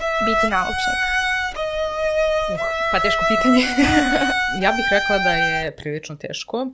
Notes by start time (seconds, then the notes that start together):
0.00 E5
0.50 F#5
1.55 D#5
2.57 E5
3.62 F#5
4.60 G5